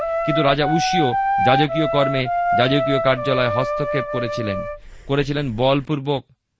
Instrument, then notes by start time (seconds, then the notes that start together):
flute
0.00 E5
0.58 F#5
1.10 G5
1.67 E5
2.23 F5
2.63 E5
3.16 D5